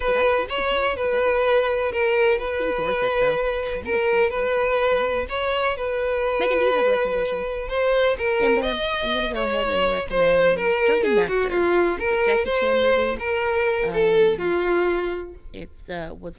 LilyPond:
\new Staff \with { instrumentName = "violin" } { \time 4/4 \tempo 4 = 125 b'4 cis''4 b'2 | ais'4 b'2. | ais'4 b'2 cis''4 | b'1 |
c''4 ais'4 dis''4. cis''8~ | cis''4 c''4 ais'4 gis'8 fis'8 | f'4 ais'4 c''4. ais'8~ | ais'4 a'4 f'2 | }